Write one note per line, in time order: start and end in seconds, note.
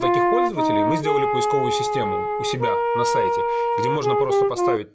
0.00 0.51 F4
0.54 1.02 D#4
1.02 2.57 G#4
2.59 4.00 A#4
4.00 4.24 G#4
4.24 4.50 G4
4.52 4.77 F4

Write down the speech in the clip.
таких пользователей мы сделали поисковую систему у себя на сайте, где можно просто поставить